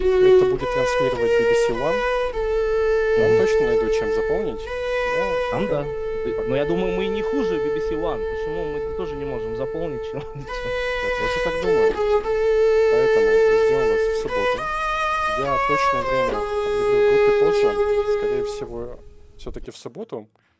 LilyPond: \new Staff \with { instrumentName = "viola" } { \time 4/4 \tempo 4 = 103 fis'4 b'4 ais'4 b'4 | a'1 | b'2 a'2~ | a'1~ |
a'2 b'2 | a'8 gis'8 a'2.~ | a'8 b'8 dis''4. cis''4 c''8 | gis'1 | }